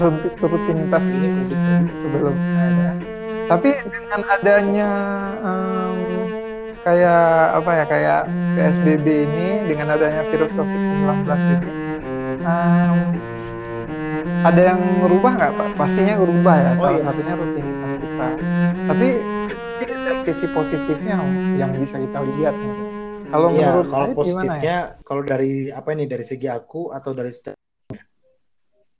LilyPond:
\new Staff \with { instrumentName = "cello" } { \time 4/4 \tempo 4 = 80 ais8 gis8 fis4 f8 dis8 f4 | a4 ais2 a4~ | a4 ais2 f4 | a4 ais8 a8 g4 f8 dis8 |
c8 f4 ais,4 dis8 f8 g8~ | g8 gis8 fis8 f4 dis4 cis8 | dis8 f8 fis8 gis8 ais8 c'8 cis'4 | fis4 gis2 cis4 | }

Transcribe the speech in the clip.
rut- rutinitas Ini mudik tadi. sebelumnya ya. Tapi dengan adanya em, kayak apa ya kayak PSBB ini dengan adanya virus COVID-19 ini em, ada yang ngerubah nggak Pak? Pastinya ngerubah ya. Oh, Salah iya. satunya rutinitas kita. Tapi ada sisi positifnya yang bisa kita lihat mungkin. Kalau Iya, menurut kalau saya gimana ya? positifnya kalau dari apa ini dari segi aku atau dari